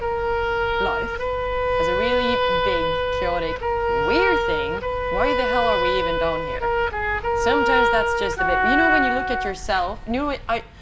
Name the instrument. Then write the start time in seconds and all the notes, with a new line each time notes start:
oboe
0.00 A#4
1.18 B4
3.60 A#4
4.81 B4
6.60 A#4
6.91 G#4
7.23 A#4
8.37 F#4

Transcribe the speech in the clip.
life as a really big, chaotic, weird thing, why the hell are we even down here? Sometimes that's just a bit. You know, when you look at yourself, you know, I